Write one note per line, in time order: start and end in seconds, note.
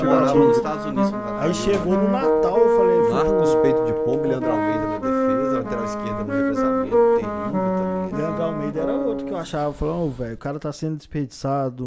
0.00 0.31 C4
0.31 0.61 A#3
0.61 0.93 G#3
0.94 1.10 G3
1.10 1.88 G#3
1.88 2.19 G3
2.19 2.51 D#3
2.52 3.12 A#3
3.12 4.38 D#3
4.39 5.00 D#4
5.00 5.62 C4
5.64 6.26 G#3
6.26 6.53 C#4
6.53 6.85 C4
6.90 7.20 A#3
7.20 7.51 G#3
7.51 8.10 F#3
8.10 8.72 G#3
8.73 9.36 C#3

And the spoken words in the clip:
Eu morava nos Estados Unidos quando Aí chegou né? no Natal, eu falei, Marcos pro... Peito de Pombo e Leandro Almeida coisa. na defesa. Lateral esquerda era um revezamento terrível também. assim. Leandro Almeida era outro que eu achava, falando, ô, velho, o cara tá sendo desperdiçado,